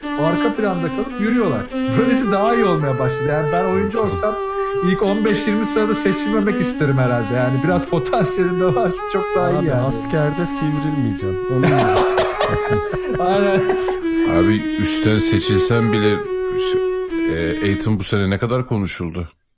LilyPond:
\new Staff \with { instrumentName = "viola" } { \time 4/4 \tempo 4 = 107 d'4 c'4 b4 c'4 | g'4 a'2 g'4~ | g'4 d'2~ d'8 b8 | cis'2 fis'2 |
gis'4 cis'2. | fis'2 gis'4 fis'4~ | fis'4 e'4 dis'4 e'8 fis'8 | gis'4 fis'4. e'8 dis'4 | }